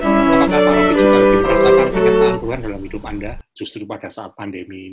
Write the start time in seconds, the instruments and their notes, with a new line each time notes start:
0.00 bassoon G3, viola C#4, clarinet E4, violin E5
0.25 bassoon E3
0.45 bassoon F#3, viola D4, clarinet A4, violin D5
0.74 violin E5
0.94 bassoon G3, clarinet G4, violin B4
1.43 bassoon E3, viola G3, violin C5
1.91 bassoon F#3, viola A3, clarinet F#4, violin A4